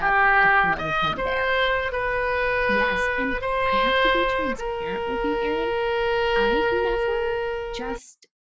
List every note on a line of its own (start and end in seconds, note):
0.00 0.76 G4
0.78 1.16 D#5
1.17 1.92 C5
1.92 3.41 B4
3.41 4.55 C5
4.58 7.99 A#4